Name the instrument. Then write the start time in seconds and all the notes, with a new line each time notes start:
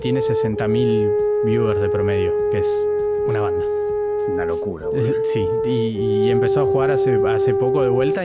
horn
0.00 A4
0.52 G#4
4.81 A4
5.93 G4